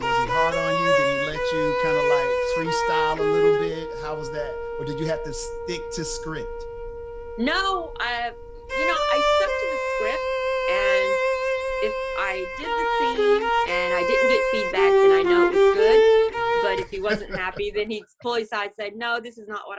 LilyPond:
\new Staff \with { instrumentName = "violin" } { \time 4/4 \tempo 4 = 114 ais'8 b'8 cis''4. b'4.~ | b'4 ais'4 gis'4 ais'4~ | ais'1~ | ais'1~ |
ais'8 c''8 d''4 c''2~ | c''1 | ais'4 gis'8 ais'8 c''2 | g'4 f'8 g'8 a'4 ais'4 | }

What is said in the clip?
Was he hard on you? Did he let you kind of like freestyle a little bit? How was that? Or did you have to stick to script? No, I you know I stuck to the script, and if I did the scene and I didn't get feedback, then I know it was good. Mm-hmm. But if he wasn't happy, then he'd pull aside, say, "No, this is not what